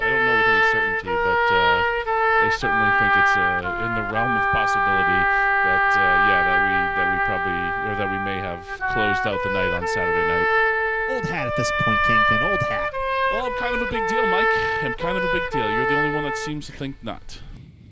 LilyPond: \new Staff \with { instrumentName = "oboe" } { \time 4/4 \tempo 4 = 116 a'2 ais'2 | a'4 g'2 f'4 | g'1~ | g'1~ |
g'4 fis'4 b'4 a'4~ | a'2 d''2~ | d''4 c''4 b'4 a'4~ | a'4 b'4 a'2 | }